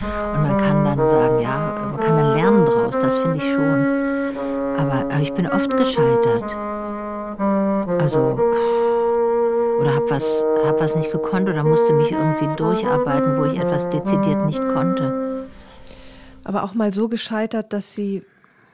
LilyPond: \new Staff \with { instrumentName = "bassoon" } { \time 4/4 \tempo 4 = 124 gis4 g4 dis4 gis4 | a4 ais4 c'4 cis'4~ | cis'4 cis2~ cis16 cis'8 c'16~ | c'16 ais4 gis2 g8.~ |
g16 f8 dis8 ais2~ ais8.~ | ais4 dis2. | ais4 dis'4 a8 b8 c'4 | f4 g4 c'2 | }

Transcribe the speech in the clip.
Und man kann dann sagen, ja, man kann dann lernen draus, das finde ich schon. Aber ich bin oft gescheitert. Also, oder hab was, hab was nicht gekonnt oder musste mich irgendwie durcharbeiten, wo ich etwas dezidiert nicht konnte aber auch mal so gescheitert, dass sie